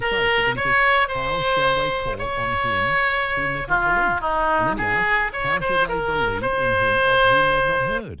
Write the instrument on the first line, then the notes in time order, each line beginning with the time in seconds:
oboe
0.00 A#4
0.56 C#5
1.08 C5
2.18 C#5
3.68 F4
4.20 D#4
4.77 G#4
5.32 C#5
5.60 C5
5.88 A#4
6.41 C5